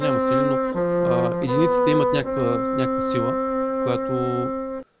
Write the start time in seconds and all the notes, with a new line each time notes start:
0.00 C4
0.74 F3
1.46 B3
2.24 C4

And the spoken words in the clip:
няма сили, но а, единиците имат някаква, някаква сила, която